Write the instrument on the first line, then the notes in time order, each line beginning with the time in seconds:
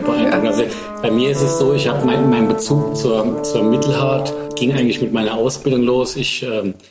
bassoon
0.00 D4
0.68 G#3
1.32 E3
1.99 A3
2.63 A2
3.29 D3